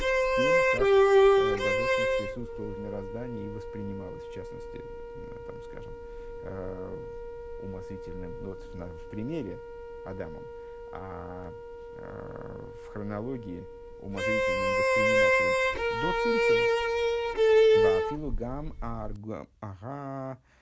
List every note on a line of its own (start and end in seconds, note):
0.00 0.78 C5
0.78 1.57 G4
1.58 2.35 C5
2.35 14.17 A#4
14.17 15.75 C5
15.77 17.35 A#4
17.35 18.14 A4